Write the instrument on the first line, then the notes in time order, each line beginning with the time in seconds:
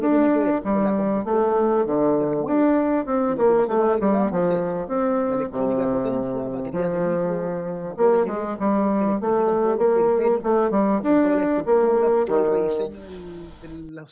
bassoon
0.00 D4
0.64 G3
1.24 A3
1.85 D3
2.46 D4
3.05 C4
3.37 A#3
3.67 A3
4.00 G3
4.31 F3
4.87 C4
5.52 C3
6.72 F3
7.97 A#3
8.26 G#3
8.59 G3
9.20 A3
9.77 A#3
10.43 A3
10.70 G3
11.03 D4
11.65 A#3
12.27 D#3